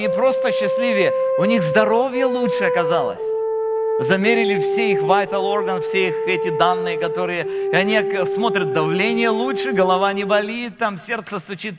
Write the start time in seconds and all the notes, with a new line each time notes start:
0.00 C5
2.10 B4
3.16 A4
4.20 G4
5.26 A4
7.40 G4